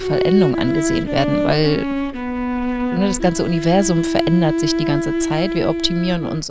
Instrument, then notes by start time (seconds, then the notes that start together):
viola
0.00 F#4
0.52 E4
1.06 D4
1.62 C#4
2.13 B3
3.19 E4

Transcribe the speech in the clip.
Vollendung angesehen werden, weil ne, das ganze Universum verändert sich die ganze Zeit. Wir optimieren uns